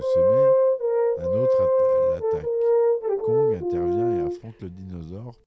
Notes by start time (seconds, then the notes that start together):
0.00 C5
0.79 A#4
1.22 C5
2.20 A4
2.43 A#4
3.01 A4
3.08 G4
3.19 A4
3.60 F4